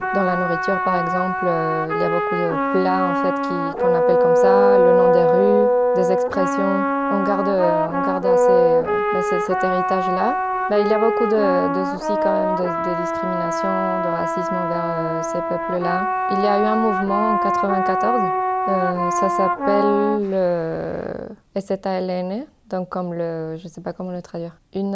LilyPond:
\new Staff \with { instrumentName = "trombone" } { \time 4/4 \tempo 4 = 95 fis'2. gis'4 | cis'2 b2~ | b2 cis'2 | dis'8 cis'8 b4 gis'4 fis'4~ |
fis'4 gis'4 cis'4 dis'4 | e'1~ | e'4 fis'2 f'4 | fis'2 f'4 cis'4 | }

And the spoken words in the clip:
Dans la nourriture, par exemple, euh, il y a beaucoup de plats en fait qu'on appelle comme ça, le nom des rues, des expressions. On garde, assez euh, ben, cet héritage-là. Ben, il y a beaucoup de, soucis quand même de, discrimination, de racisme envers euh, ces peuples-là. Il y a eu un mouvement en 94 euh, ça s'appelle euh, SETALN, donc comme le, je sais pas comment le traduire, une